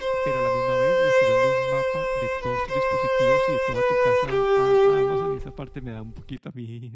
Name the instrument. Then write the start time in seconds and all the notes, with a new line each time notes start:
violin
0.00 C5
2.41 B4
2.68 C5
3.74 B4
4.30 G4